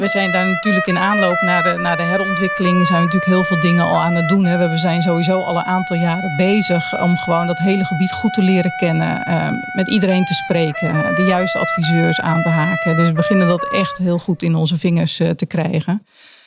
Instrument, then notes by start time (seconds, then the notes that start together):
trumpet
0.02 E5
0.64 D#5
0.88 C#5
1.09 D#5
1.30 E5
1.75 D5
2.63 C#5
3.06 D5
3.94 E5
4.43 F#5
10.09 G5
10.50 F#5
10.74 E5
10.93 D5
11.37 E5
11.82 F#5
12.26 E5
13.15 D5
13.57 C#5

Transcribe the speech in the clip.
We zijn daar natuurlijk in aanloop naar de, naar de herontwikkeling... zijn we natuurlijk heel veel dingen al aan het doen. Hè. We zijn sowieso al een aantal jaren bezig... om gewoon dat hele gebied goed te leren kennen. Uh, met iedereen te spreken. De juiste adviseurs aan te haken. Dus we beginnen dat echt heel goed in onze vingers uh, te krijgen.